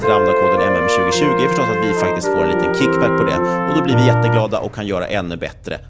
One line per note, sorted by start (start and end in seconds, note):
0.00 0.54 A3
0.00 1.95 F4
0.00 0.56 C5
0.00 0.82 C5
0.54 1.10 A#3
0.54 1.11 D5
0.82 1.65 A#4
1.11 2.22 F3
1.11 2.22 C5
1.65 2.20 A4
1.95 2.21 D#4
2.21 2.50 G3
2.21 2.77 D4
2.21 3.32 G4
2.21 3.32 A#4
2.51 2.78 F3
2.78 3.33 E3
2.78 3.89 C4
3.32 3.90 F3
3.32 4.43 F4
3.32 3.88 A4
3.88 4.45 A#2
3.88 4.45 D4
3.88 4.44 A#4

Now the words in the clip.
till att använda koden MM2020 är förstås att vi faktiskt får en liten kickback på det. Och då blir vi jätteglada och kan göra ännu bättre